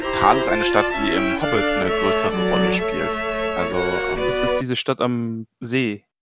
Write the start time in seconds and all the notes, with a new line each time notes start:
0.00 E4 G4 C5 A#5
0.49 F4 A5
0.70 D5
0.91 C#4 E5
0.99 E4
1.16 G5
1.39 D4 A4 D5 F5
1.84 A3 C#5 E5
2.30 F#3 D5
2.78 A3 C#5 E5
3.70 A#3 F#4 F#5
4.16 B3 B4 D5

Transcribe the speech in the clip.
Tal ist eine Stadt, die im Hobbit eine größere Rolle spielt. Also, ähm, Ist es diese Stadt am See?